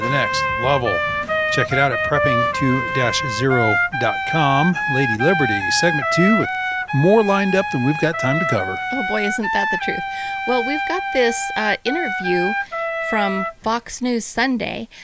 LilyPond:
\new Staff \with { instrumentName = "trumpet" } { \time 4/4 \tempo 4 = 142 c''2 d''4 dis''4 | f''8 dis''8 d''4 c''2~ | c''16 f''4 g''2 gis''8.~ | gis''16 g''4 gis''4 e''4 fis''8.~ |
fis''16 gis''2. e''8.~ | e''16 fis''2 a''4 g''8.~ | g''1 | fis''4 g''4 e''2 | }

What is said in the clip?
the next level. Check it out at prepping2-0.com. Lady Liberty, segment two with more lined up than we've got time to cover. Oh boy, isn't that the truth? Well, we've got this uh, interview from Fox News Sunday